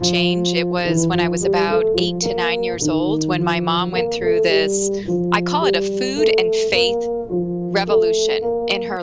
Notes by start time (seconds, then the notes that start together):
0.00 F3
0.85 E3
1.12 F3
1.41 G3
1.69 A3
1.94 F3
2.22 A#3
2.81 D#3
3.37 F3
3.93 A#3
4.21 A3
4.48 G3
5.07 F3
5.59 G3
6.16 A3
6.73 A#3
7.30 F3
7.87 A3
8.41 A#3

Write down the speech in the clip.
change, it was when I was about eight to nine years old when my mom went through this, I call it a food and faith revolution in her